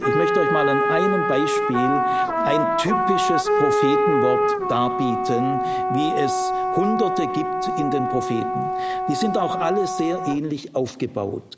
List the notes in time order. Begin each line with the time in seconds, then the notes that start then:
0.02 G#4
1.73 F#4
2.28 E4
2.88 F#4
3.45 G#4
4.59 F#4